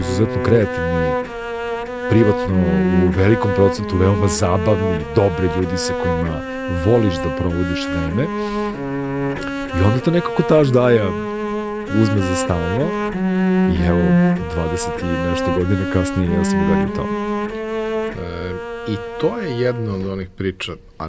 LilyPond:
\new Staff \with { instrumentName = "cello" } { \time 4/4 \tempo 4 = 96 b,4 b4 ais4 b4 | fis4 b4 gis4 a4 | ais4 b4 c'2 | cis'4 gis4 cis4 cis'8 c'8 |
ais4 gis2 cis'8 c'8 | ais8 gis8 fis4 f4 ais4 | c'4 cis'4 g4 gis4 | a4 ais2. | }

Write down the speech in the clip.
izuzetno kreativni, privatno u velikom procentu veoma zabavni, dobre ljudi sa kojima voliš da provodiš vreme. I onda to nekako ta ždaja uzme za stalno i evo 20 i nešto godina kasnije ja sam i dalje u tome. E, I to je jedna od onih priča, a